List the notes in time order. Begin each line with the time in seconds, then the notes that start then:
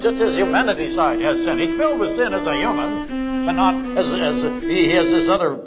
0.00 C4
0.77 E4
2.29 D4
3.09 C4
3.84 B3
4.62 E4